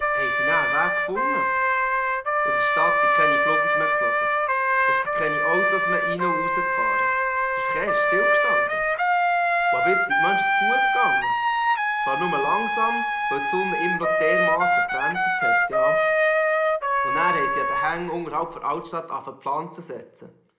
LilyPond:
\new Staff \with { instrumentName = "trumpet" } { \time 4/4 \tempo 4 = 107 d''2 c''2 | d''1 | c''4 d''2 c''4~ | c''2 d''4. dis''8 |
f''2 g''2 | ais''4 gis''2.~ | gis''4 dis''4 f''8 fis''16 gis''16 fis''8 f''8 | dis''2 cis''2 | }